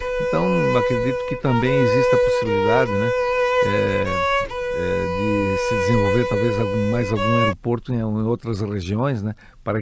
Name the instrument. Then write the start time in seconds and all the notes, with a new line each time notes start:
violin
0.00 B4
1.44 A#4
1.64 B4
2.45 A#4
2.86 B4
4.05 C#5
4.49 B4
7.16 C#5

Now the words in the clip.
Então, acredito que também existe a possibilidade né, é, é, de se desenvolver talvez algum, mais algum aeroporto em, em, outras regiões, né, para